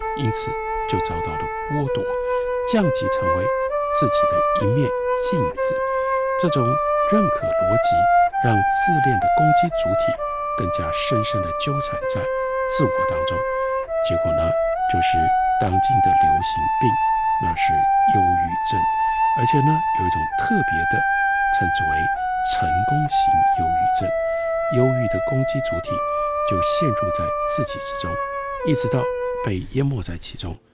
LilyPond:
\new Staff \with { instrumentName = "flute" } { \time 4/4 \tempo 4 = 65 a'2 b'4 c''4 | d''4 b'4 c''4 d''4 | e''8 f''8 g''4 f''8 e''8 d''4~ | d''4 c''2 e''4 |
fis''4 g''8. a''4~ a''16 g''4 | a''2 g''2 | fis''4 g''8 fis''8 e''2 | d''2 cis''4 b'4 | }